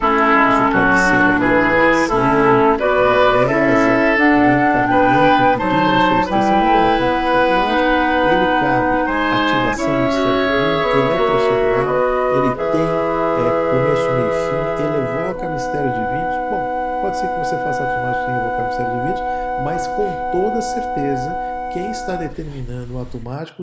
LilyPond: <<
  \new Staff \with { instrumentName = "flute" } { \time 4/4 \tempo 4 = 86 a'2 b'4 a'4 | d''4 e''4 fis''4 g''4 | a''4 g''4 fis''2~ | fis''4 gis''4 e''2~ |
e''4 dis''4 e''2~ | e''2 fis''2~ | fis''1~ | fis''1 | }
  \new Staff \with { instrumentName = "oboe" } { \time 4/4 e'4 fis'4 gis'4 e'4 | b'4 a'2 b'4 | c''4 b'2.~ | b'4 c''4 cis''2~ |
cis''4 b'2.~ | b'1~ | b'1~ | b'1 | }
  \new Staff \with { instrumentName = "clarinet" } { \time 4/4 cis'4. d'4 e'8 cis'4 | fis'4 e'4 d'2 | dis'4 e'2 dis'4~ | dis'2 e'8 fis'8 gis'4 |
fis'2 gis'2~ | gis'2 dis'2~ | dis'1~ | dis'1 | }
  \new Staff \with { instrumentName = "bassoon" } { \time 4/4 a8 gis8 fis4 e4 a4 | b4 cis'4 d'4 b4 | fis4 g8 a8 b2~ | b4 gis4 cis'4. b8 |
ais4 b4 e2~ | e2 b2~ | b1~ | b1 | }
>>